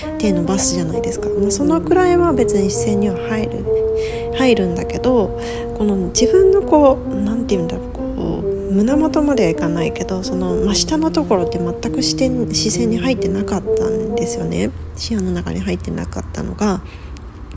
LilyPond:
\new Staff \with { instrumentName = "tuba" } { \time 4/4 \tempo 4 = 132 dis'8 d'8 c'4 ais8 gis8 g8 f8 | dis4 gis4 ais2 | a4 ais2.~ | ais4. a4 b4 c'8~ |
c'8 b4 c'8 e8 g4 c'8~ | c'8 a8 d'8 ais4 c'8 a8 f8~ | f4 ais4 dis2 | f4 g4 a4 ais4 | }